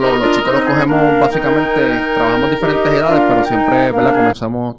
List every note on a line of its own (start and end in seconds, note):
0.00 0.21 D#4
0.00 0.20 G4
0.00 0.63 A#4
0.00 0.88 D#5
0.20 0.43 D4
0.20 0.42 F4
0.44 0.87 C4
0.44 0.86 D#4
0.65 0.87 G#4
0.86 1.30 A#3
0.86 1.29 D4
0.86 4.13 A#4
0.86 1.31 F5
1.30 2.59 D#3
1.30 2.59 D#4
1.30 2.61 G5
2.59 3.03 D#4
2.59 3.02 G4
2.59 3.02 D#5
3.02 3.49 D4
3.02 3.47 F4
3.02 3.45 F5
3.45 3.91 D#4
3.45 3.90 D#4
3.45 3.88 G5
3.90 4.33 A#3
3.90 4.33 D4
3.90 4.33 F5
4.13 4.33 G#4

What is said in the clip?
los, los chicos los cogemos básicamente, trabajamos diferentes edades, pero siempre, ¿verdad? Comenzamos,